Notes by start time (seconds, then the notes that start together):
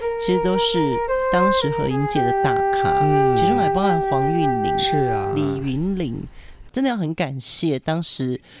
0.00 A#4
1.08 C5
1.61 A#4
1.89 G#4
2.15 G4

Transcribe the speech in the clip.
其实都是当时合音界的大咖，嗯，其中还包含黄韵玲，是啊，李云林。真的要很感谢当时